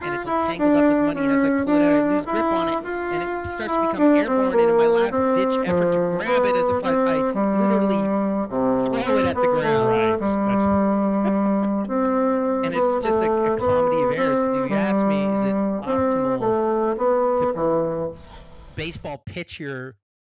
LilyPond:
\new Staff \with { instrumentName = "bassoon" } { \time 4/4 \tempo 4 = 106 f'8 e'8 d'4 cis'4 d'4 | e'4 f'4. e'8 d'8 c'8 | ais4 c'4 f4 b4 | c'4 g2 c4 |
c'8 b8 a4 g2~ | g4 c'4. b8 a4 | b4 c'4 g2 | c'4 a4 b4 e4 | }